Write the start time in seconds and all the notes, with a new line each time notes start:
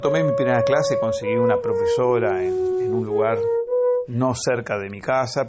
0.00 C#5
1.21 B4
1.62 A#4
2.04 F#4
3.06 G#4
3.28 A#4
3.67 B4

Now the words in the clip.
tomé mi primera clase, conseguí una profesora en, un lugar no cerca de mi casa,